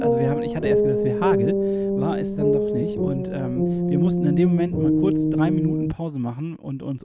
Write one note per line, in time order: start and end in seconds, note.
0.00 0.59 A#3
0.63 1.20 G#3
1.20 2.38 G3
2.38 2.97 G#3
2.97 3.56 F#3
3.56 4.73 F3
4.73 5.91 D#3